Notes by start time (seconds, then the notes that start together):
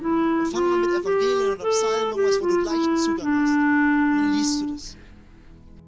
0.00 E4
0.52 F4
1.03 G4
1.61 A4
2.14 G4
2.41 F4
2.65 E4
3.20 D4